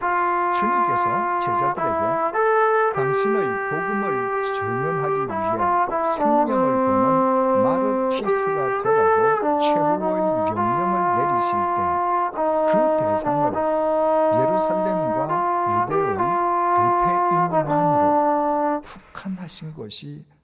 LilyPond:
\new Staff \with { instrumentName = "trombone" } { \time 4/4 \tempo 4 = 102 f'2. e'4 | a'4 g'2.~ | g'4 e'8 f'8 e'8 d'8 c'4~ | c'2 g'4 a'4 |
d'4 dis'4 f'2~ | f'4 dis'4. d'8 dis'4~ | dis'2 f'4 g'8 f'8~ | f'4.~ f'16 dis'16 d'2 | }